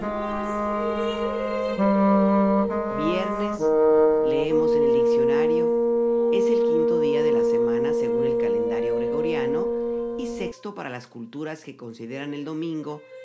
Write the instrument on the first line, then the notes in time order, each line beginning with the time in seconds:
bassoon
0.00 G#3
1.77 G3
2.68 G#3
3.58 D#3
4.47 A#3